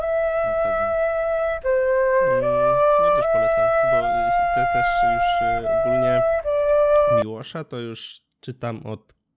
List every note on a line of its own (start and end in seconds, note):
0.00 1.60 E5
1.63 2.41 C5
2.41 3.21 D5
3.21 4.01 E5
4.01 5.61 F5
5.62 6.42 E5
6.43 7.22 D5